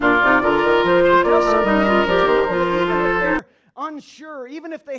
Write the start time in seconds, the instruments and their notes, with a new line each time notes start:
0.00 bassoon A#2, clarinet D4, oboe F4, flute D5
0.22 bassoon C3, clarinet D#4
0.41 bassoon D3, clarinet F4, oboe A#4
0.63 bassoon D#3
0.83 bassoon F3, flute C5
1.04 oboe C5
1.23 bassoon A#3, oboe A#4, flute D5
1.45 bassoon A3
1.63 bassoon G3, clarinet D#4, flute D#5
1.86 clarinet F4
2.06 bassoon F3, clarinet G4, flute D5
2.25 bassoon D#3, flute C5
2.48 bassoon F3, clarinet F4
2.87 oboe A4
3.21 clarinet D#4